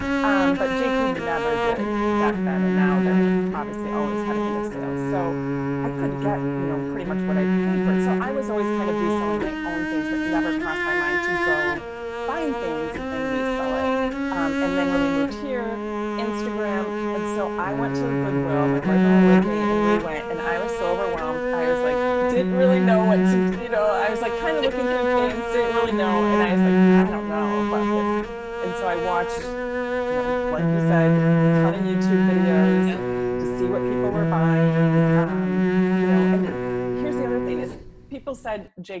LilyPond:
\new Staff \with { instrumentName = "cello" } { \time 4/4 \tempo 4 = 51 cis'8 c'8 ais8 gis8 fis4 gis4 | cis2 fis4 gis4 | dis'4 f'4 ais4 c'4 | cis'4 gis2 cis4 |
fis8 gis8 ais4 b4 fis4 | ais4 b8 ais8 gis8 fis8 gis4 | ais4 b4 e4 fis4 | b,4 e4 fis4 b,4 | }